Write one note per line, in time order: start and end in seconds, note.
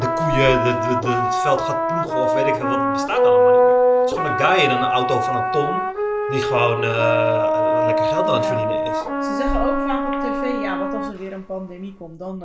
0.00 1.03 E4
1.04 1.56 F#4
1.56 2.07 E4
2.08 2.59 D#4
2.59 3.11 C#4
3.12 4.15 B3
4.17 5.95 F#4
5.95 6.98 G#4
6.98 9.05 D#4
9.07 11.14 C#4